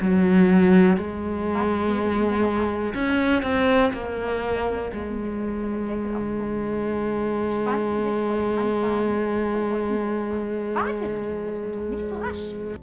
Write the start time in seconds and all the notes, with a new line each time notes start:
0.00 F#3
0.97 G#3
2.94 C#4
3.42 C4
3.93 A#3
4.92 G#3